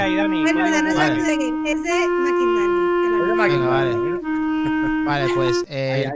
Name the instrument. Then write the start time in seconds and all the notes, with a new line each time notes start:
clarinet
0.00 D#4
1.87 F4
4.21 D#4
5.17 F4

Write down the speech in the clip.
ahí, Dani. Es código verdad, no es QR. Back to the Game, es de Makindani. Es de vale. pues eh, Ahí, el ahí.